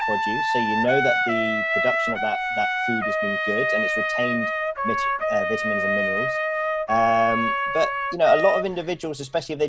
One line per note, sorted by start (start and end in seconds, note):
0.00 0.86 A5
0.87 1.28 F#5
1.28 2.14 E5
2.15 3.01 F#5
3.01 4.74 D#5
4.76 5.19 C#5
5.20 6.87 D#5
6.87 8.17 C#5
8.23 8.66 D#5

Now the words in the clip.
produce, so you know that the production of that that food has been good and it's retained uh, vitamins and minerals. Um, but you know, a lot of individuals, especially if they